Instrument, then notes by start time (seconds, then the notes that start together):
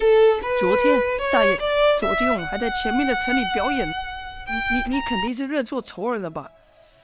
violin
0.00 A4
0.42 B4
1.18 C#5
1.59 D5
2.02 E5
2.38 F#5
4.46 G5
4.91 A#5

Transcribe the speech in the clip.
：“昨天大爷，昨天我们还在前面的城里表演。”你你你肯定是认错仇人了吧？